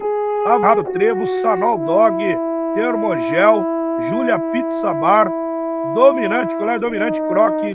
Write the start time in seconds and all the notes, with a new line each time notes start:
0.00 G#4
0.86 F#4
1.71 E4
6.86 D#4